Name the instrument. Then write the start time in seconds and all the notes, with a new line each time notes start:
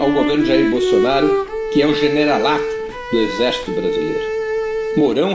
viola
0.00 D4
0.38 E4
0.75 F#4
1.09 G4
1.48 A4
2.91 B4
3.65 A4